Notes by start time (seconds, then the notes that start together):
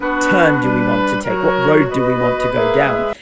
0.00 B3 D4 F#4 B4
0.62 G3 B4
1.23 F#3 F#4 A#4 C#5
1.89 B3 B4 D#5
2.53 A#3 G#4 E5
2.84 G#3